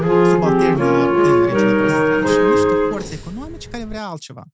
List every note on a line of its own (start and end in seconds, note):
0.00 0.75 F3
0.00 0.40 F4
0.00 0.37 G#4
0.00 0.77 G#4
0.40 0.77 C4
0.40 0.77 G4
0.75 1.12 A#3
0.75 1.12 C#4
0.75 1.50 F4
0.75 2.22 C#5
1.12 1.50 G#3
1.12 1.48 F4
1.50 1.87 G3
1.50 2.98 D#4
1.50 2.24 A#4
1.87 2.24 D#3
2.22 2.98 G#3
2.22 2.97 G#4
2.22 2.95 C5